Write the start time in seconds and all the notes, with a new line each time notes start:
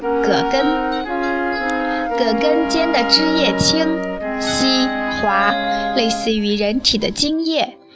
0.00 A#3 C#4 A#4 F#5
0.55 C4 D#4
1.04 C#4 F4 G#4 F5
1.57 C4 D#4
2.08 A#3 C#4 A#4
2.64 G#3
3.15 F#3 D#5
4.20 G#3 C4 G#4
5.25 C#3 G#3 F5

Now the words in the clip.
葛根。葛根尖的枝叶轻、稀、滑，类似于人体的精液，